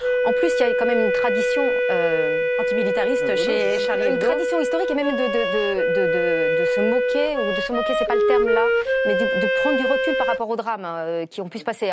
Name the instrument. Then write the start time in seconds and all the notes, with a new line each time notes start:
clarinet
0.00 B4
4.99 C#5
5.76 B4
7.32 C#5
7.71 D#5
8.08 G#4
8.44 A#4
8.85 C5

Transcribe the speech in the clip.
En plus, il y a quand même une tradition euh, Antimilitariste Ah, voilà, chez. Charlie une Hebdo. tradition historique et même de, de, de, de, de, de se moquer, ou de se moquer, c'est pas le terme là, mais de prendre du recul par rapport aux drames euh, qui ont pu se passer.